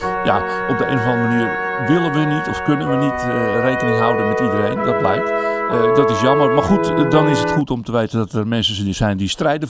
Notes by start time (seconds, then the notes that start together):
0.00 F#3 F#4 A#4 C#5
2.84 B3 B4 D#5
3.81 A3
4.75 G#3 E4 E5
5.71 A3 A4 C#5
6.66 E3 G#4 B4
7.12 D4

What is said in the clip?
ja, ja, op de een of andere manier willen we niet of kunnen we niet rekening houden met iedereen. Dat blijkt. dat is jammer. Maar goed, dan is het goed om te weten dat er mensen zijn die strijden